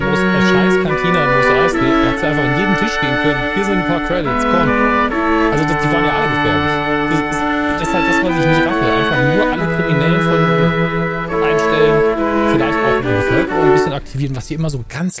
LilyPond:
<<
  \new Staff \with { instrumentName = "oboe" } { \time 4/4 \tempo 4 = 138 cis''2 d''2 | e''4 fis''2.~ | fis''4.~ fis''16 e''4 d''4 cis''16~ | cis''8. fis''2.~ fis''16~ |
fis''2 a''4 g''4 | fis''2 e''2~ | e''2 cis''2 | b'4 cis''4 b'4 a'4 | }
  \new Staff \with { instrumentName = "trumpet" } { \time 4/4 ais'2 b'2 | a'1~ | a'4.~ a'16 b'2 a'16~ | a'1~ |
a'2. b'4 | cis''4 b'2.~ | b'2 e'2~ | e'4 a'4 g'4 fis'4 | }
  \new Staff \with { instrumentName = "viola" } { \time 4/4 fis'2. g'4 | e'4 d'2.~ | d'4.~ d'16 b2 e'16~ | e'8. d'2.~ d'16~ |
d'2 e'2~ | e'4 dis'4 gis'2~ | gis'2 a'2 | e'4. fis'8 d'8 e'8 fis'4 | }
  \new Staff \with { instrumentName = "cello" } { \time 4/4 fis2 b2 | cis'4 d'2.~ | d'4.~ d'16 gis2 a16~ | a8. d2.~ d16~ |
d4 d'4 cis'4 b4 | a4 b4 e2~ | e2 a2 | gis4 a4 b8 cis'8 d'4 | }
>>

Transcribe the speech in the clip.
Mos äh, scheiß Cantina Mos Eisley, hätte du einfach an jeden Tisch gehen können. Hier sind ein paar Credits, komm. Also das, die waren ja alle gefährlich. Das ist, das ist halt das, was ich nicht raffe. Einfach nur alle Kriminellen von äh, einstellen, vielleicht auch die Bevölkerung ein bisschen aktivieren, was hier immer so ganz